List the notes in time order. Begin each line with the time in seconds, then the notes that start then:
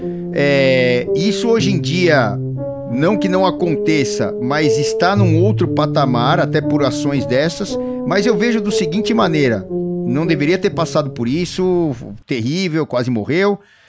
0.00 F3
1.05 G3
1.58 C3
2.56 C#4
3.10 D4
3.58 G#3
4.60 A3
5.15 A2
5.63 D3
6.62 D4
7.16 C#4
7.68 B3
8.18 G#3
8.69 A3
8.92 G#3
9.20 F#3
9.68 F3
10.22 F#3
10.70 C#3